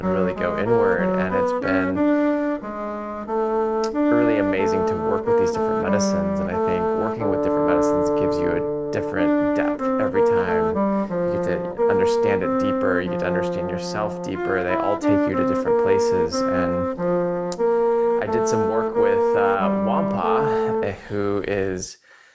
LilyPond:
\new Staff \with { instrumentName = "bassoon" } { \time 4/4 \tempo 4 = 92 fis8 gis8 ais8 fis8 b8 cis'8 d'4 | gis4 a4 d'4 a4 | ais8 a8 g4 a4 d4~ | d2 d'4 c'8 ais8 |
a8 g8 f4 ais4 c'4 | f2 f'8 e'8 d'8 c'8 | ais4 c'4 f4 ais4 | a4 ais4 g4 a4 | }